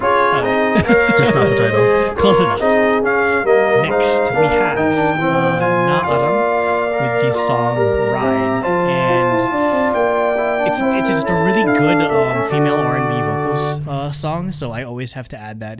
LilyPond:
<<
  \new Staff \with { instrumentName = "trumpet" } { \time 4/4 \tempo 4 = 139 cis''4 dis''4 f''4 dis''4~ | dis''4 cis''4 dis''4 f''4 | dis''4 f''2 g''4~ | g''4 gis''4 f''2~ |
f''4 ais''2. | a''2. g''4~ | g''2 a''4 f''4 | e''4 d''2. | }
  \new Staff \with { instrumentName = "horn" } { \time 4/4 gis'2 cis''2 | c''4 ais'4 gis'2 | ais'4 c''4 ais'2 | c''2 d''2~ |
d''2. e''4 | c''2 d''2~ | d''4 c''8 ais'8 a'2~ | a'1 | }
  \new Staff \with { instrumentName = "trombone" } { \time 4/4 f'4 dis'4 ais'2 | gis'4 f'4 dis'4 cis'4 | ais4 dis'4 d'4 dis'8 d'8 | c'4 f'2. |
ais'4 f'4 ais'4 g'4 | f'1 | e'8 d'8 e'2~ e'8 d'8~ | d'8 cis'8 fis'2. | }
  \new Staff \with { instrumentName = "tuba" } { \time 4/4 cis'4 c'4 ais4 g4 | gis4 ais4 c'4 cis'4 | g4 gis4 ais4 dis4 | e4 f4 ais2~ |
ais2 g4 c'4 | f4 f'8 e'8 d'8 c'8 ais4~ | ais4 c'4 cis'4 d'4 | a4 d2. | }
>>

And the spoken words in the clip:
All right. just not the title. Close enough. Next, we have uh, Na Aram with the song "Ride," and it's it's just a really good um, female R and B vocals uh, song. So I always have to add that.